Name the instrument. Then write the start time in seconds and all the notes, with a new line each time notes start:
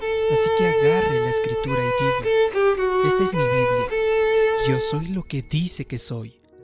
violin
0.00 A4
1.67 B4
2.23 A4
2.53 G4
2.77 F#4
3.33 B4
3.90 A4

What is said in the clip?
Así que agarre la escritura y diga, esta es mi Biblia. Yo soy lo que dice que soy.